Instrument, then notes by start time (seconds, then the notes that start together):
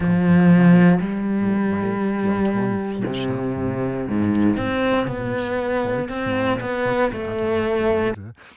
cello
0.00 F3
0.99 G3
3.05 C3
4.08 G#2
4.57 C4
5.07 B3
6.08 C4
6.60 B3
7.12 A3